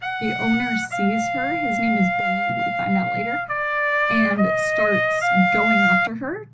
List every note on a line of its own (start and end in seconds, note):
0.01 0.88 F#5
0.91 3.48 F5
3.48 4.35 D5
4.36 5.21 D#5
5.21 6.07 F5